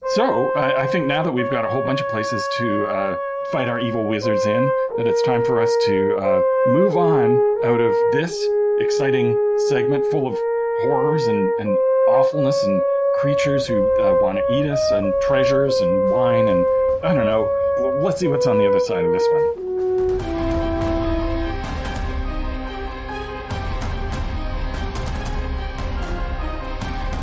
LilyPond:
\new Staff \with { instrumentName = "horn" } { \time 4/4 \tempo 4 = 89 c''2 cis''2~ | cis''2~ cis''16 c''4 ais'8.~ | ais'4~ ais'16 c''4 gis'4 ais'8.~ | ais'16 gis'2. ais'8.~ |
ais'4~ ais'16 c''4 cis''4.~ cis''16~ | cis''16 c''4 cis''8 dis''8 cis''4 c''8.~ | c''4~ c''16 cis''4.~ cis''16 b'4 | ais'4 fis'4 e'2 | }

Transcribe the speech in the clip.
So uh, I think now that we've got a whole bunch of places to uh, fight our evil wizards in, that it's time for us to uh, move on out of this exciting segment full of horrors and, and awfulness and creatures who uh, want to eat us and treasures and wine and I don't know. Let's see what's on the other side of this one.